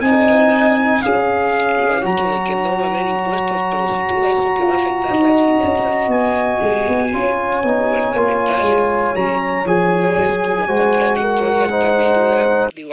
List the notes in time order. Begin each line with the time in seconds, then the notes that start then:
0.00 C4 D#4 D#5 G#5
1.02 C#4 G#4 C#5 F5
2.01 F#3 F#4 A#5
4.10 F#4
4.58 F4
5.07 D#4 D#5
5.63 C#4
6.07 B3 G#5
6.62 G#3
6.87 B3
7.11 C#4 F4 C#5
7.63 B3 D#4
8.14 A#3 F4
8.62 G#3
9.15 F#3 C#4 A#5
9.64 F3 G#4 G#5
10.17 F#3
10.67 G#3 F#4 C5
11.16 A#4 F#5
11.70 D#4 C5